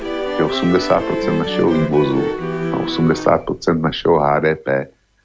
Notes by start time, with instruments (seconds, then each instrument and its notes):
0.00 cello B3, viola E4, violin G4 D5
0.25 viola D4
0.49 cello C4, viola C4, violin E5
0.70 cello B3, viola D4
0.95 cello A3, viola E4, violin A4 C5
1.21 cello G3
1.43 cello F#3, viola D4, violin D5
1.65 cello E3, viola E4, violin G4 C5
1.90 cello D#3, viola F#4, violin F#4 B4
2.14 violin A4
2.38 cello E3, viola B3, violin G4
2.62 violin E4
2.87 cello B2, violin F#4
3.11 violin D#4